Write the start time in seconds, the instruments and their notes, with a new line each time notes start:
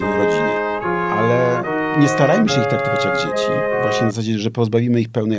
0.00 tuba G#3, trombone D#4, horn G#4, trumpet C5
0.80 tuba F3, trombone F4, trumpet C#5
1.62 tuba D#3, trombone F#4, horn A#4, trumpet D#5
2.03 horn C5
2.46 tuba C#3, trombone G#4, horn C#5, trumpet F5
3.26 tuba G#3, horn C5, trumpet D#5
3.70 trombone F#4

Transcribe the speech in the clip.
rodziny ale nie starajmy się ich traktować jak dzieci, właśnie na zasadzie, że pozbawimy ich pełnej